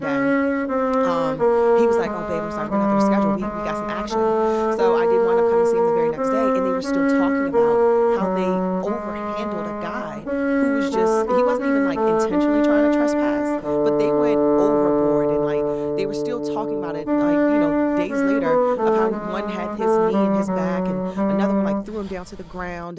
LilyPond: \new Staff \with { instrumentName = "bassoon" } { \time 4/4 \tempo 4 = 88 cis'4 c'4 ais4 gis4 | g4 gis4 a4 ais4~ | ais4 c'4 cis'4 ais4 | fis4 gis2 cis'4 |
a8 b8 cis'8 a8 d'2 | d1~ | d4 d'4. cis'8 b8 a8 | gis4 a8 g8 fis4 g4 | }